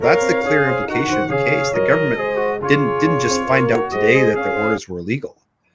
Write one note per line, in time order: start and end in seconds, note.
0.00 0.20 A#3
0.00 0.45 A#4
0.00 0.63 C#5
0.00 0.89 F5
0.20 0.42 C4
0.43 0.86 C#4
0.43 0.89 G#4
0.64 0.86 C5
0.87 1.07 D#4
0.87 1.29 F#4
0.87 1.09 A#4
0.87 1.30 F#5
1.07 1.28 D#3
1.07 1.28 C5
1.28 1.72 C#3
1.28 1.72 G#4
1.28 2.15 C#5
1.28 1.73 F5
1.73 2.17 F#3
1.73 2.17 A#4
1.73 2.60 D#5
2.17 2.61 G#3
2.17 2.35 G#4
2.17 2.58 C5
2.35 2.57 F#4
2.58 3.03 C#3
2.58 3.70 F4
2.58 3.45 G#4
2.58 3.91 C#5
3.03 3.24 C#4
3.28 3.47 C4
3.47 3.90 A#3
3.47 3.92 A#4
3.70 4.13 F#4
3.91 4.35 G#3
3.91 4.36 C5
3.91 4.34 D#5
4.13 4.78 G#4
4.35 4.78 C#4
4.35 4.53 C#5
4.35 4.78 F5
4.53 4.75 C5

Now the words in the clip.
That's the clear implication of the case. The government didn't didn't just find out today that their orders were illegal.